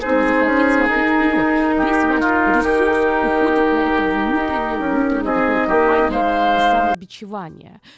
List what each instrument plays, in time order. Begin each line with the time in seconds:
0.00 bassoon C4, clarinet D#4, oboe G#4, flute C5
0.45 bassoon C#4
0.86 bassoon D#4, flute A#4
1.77 oboe G4
2.20 oboe F4
2.62 bassoon D#3, oboe G4
4.34 bassoon D#4
4.80 bassoon C#4
5.24 bassoon C4, oboe G#4, flute D#5
5.67 bassoon A#3, oboe G4
6.08 bassoon G#3, oboe C5, flute F5